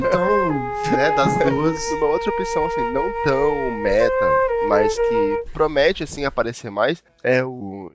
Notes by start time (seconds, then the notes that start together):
0.00 C5
0.49 G#4
1.49 A#4
3.98 C5
4.48 A#4
4.70 A4
4.95 A#4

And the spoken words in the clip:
Então, né, das duas. Uma outra opção, assim, não tão meta, mas que promete, assim, aparecer mais, é o